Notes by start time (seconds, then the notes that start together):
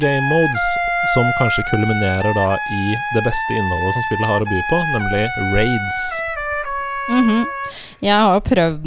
0.00 G#5
0.54 F5
1.64 F#5
2.20 A5
2.49 G#5
3.30 A5
4.44 G#5
4.99 F#5
6.10 E5
6.36 D5
6.64 C#5